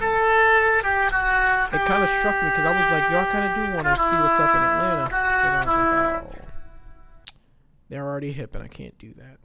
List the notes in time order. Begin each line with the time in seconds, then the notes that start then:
0.00 A4
0.83 G4
1.11 F#4
1.71 G4
3.82 F4
3.96 E4
5.10 F#4
5.65 E4